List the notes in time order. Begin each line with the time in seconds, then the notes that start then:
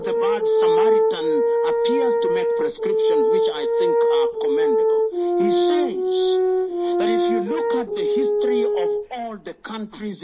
0.00 A#4
0.38 A4
1.15 A#4
2.78 A4
3.54 A#4
4.33 A4
5.11 F4
5.90 F#4
6.68 F4
7.46 A#4
7.87 G#4